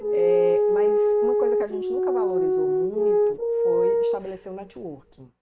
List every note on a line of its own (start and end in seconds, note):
0.00 1.67 G#4
1.69 2.92 F#4
2.92 3.33 G#4
3.38 4.21 A#4